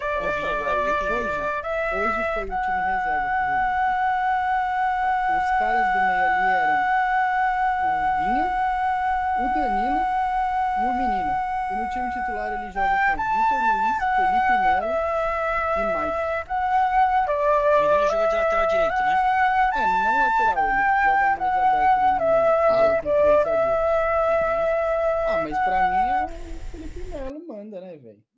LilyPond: \new Staff \with { instrumentName = "flute" } { \time 4/4 \tempo 4 = 73 d''2 e''4 fis''4~ | fis''1~ | fis''1~ | fis''2.~ fis''8 g''8 |
a''4 fis''4 e''2 | fis''4 d''4 e''4 fis''4 | a''4 g''4 fis''4 e''4 | d''8 e''2~ e''8 fis''4 | }